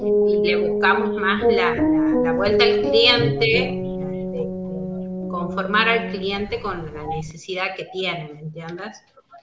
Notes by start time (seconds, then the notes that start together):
0.00 G#3
1.41 A#3
1.77 D#4
2.12 B3
2.47 G#3
2.83 C#4
3.18 C#3
3.51 F#3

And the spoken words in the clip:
y le buscamos más la, la- la vuelta al cliente, de conformar al cliente con la necesidad que tiene, ¿me entiendes?